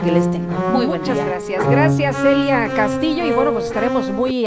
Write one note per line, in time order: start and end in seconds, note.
0.00 0.53 F3
0.54 1.06 F#3
1.06 1.59 G#3
1.63 2.12 C#3
2.12 2.65 C#4
2.66 3.19 C4
3.19 3.72 A#3
3.73 4.26 C4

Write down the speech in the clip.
que les tengo. Muy buen día. Muchas gracias. Gracias, Celia Castillo. Y bueno, pues estaremos muy